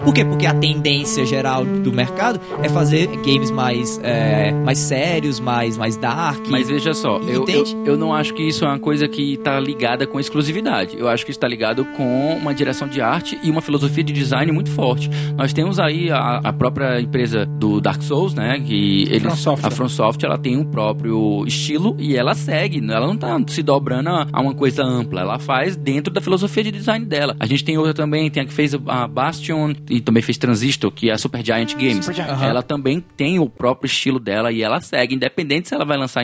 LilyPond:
\new Staff \with { instrumentName = "double bass" } { \time 4/4 \tempo 4 = 59 d4 a8 g8 fis8 d8 a4 | d4 a2.~ | a2.~ a8 d'8~ | d'4. d2~ d8~ |
d1~ | d1~ | d1~ | d2. d'4 | }